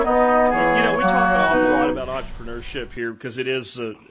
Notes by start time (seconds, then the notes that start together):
0.00 B3 D#4 D#5
0.49 E3 G#4 C#5
0.99 F#3 A#3 F#4
1.48 B2 D#4 B4